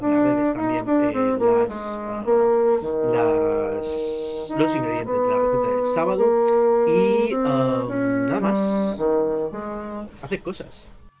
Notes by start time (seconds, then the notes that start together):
0.00 D4
0.55 D#4
0.85 D4
1.13 C4
1.39 A#3
1.68 G#3
2.24 A#3
2.80 D#3
4.48 D#4
5.05 B3
6.17 A#3
7.29 C4
7.87 C#4
8.39 G3
8.97 D#3
9.51 G#3